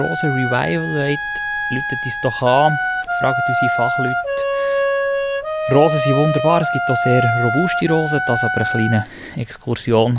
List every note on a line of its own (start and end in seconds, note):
0.00 0.60 F#5
0.61 2.41 G#5
2.44 3.04 F#5
3.05 4.24 F5
4.24 5.43 C#5
5.43 6.61 D#5
6.61 7.81 F5
7.85 9.05 F#5